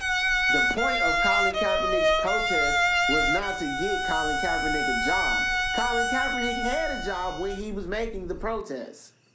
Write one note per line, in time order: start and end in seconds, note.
0.00 0.76 F#5
0.77 1.53 F5
1.53 2.27 D#5
2.27 3.41 F5
3.42 7.59 F#5